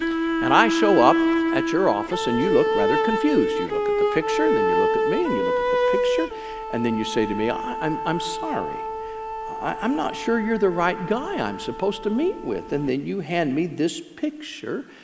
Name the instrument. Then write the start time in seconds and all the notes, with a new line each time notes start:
violin
0.00 E4
2.10 A4
3.69 G#4
4.21 A4
5.23 B4
6.29 A4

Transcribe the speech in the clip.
And I show up at your office and you look rather confused. You look at the picture, and then you look at me, and you look at the picture, and then you say to me, I'm, I'm sorry. I, I'm not sure you're the right guy I'm supposed to meet with. And then you hand me this picture,